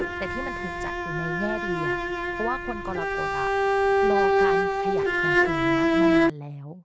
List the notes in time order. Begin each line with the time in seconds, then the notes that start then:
0.00 F4
2.94 G4
5.06 F4
5.45 E4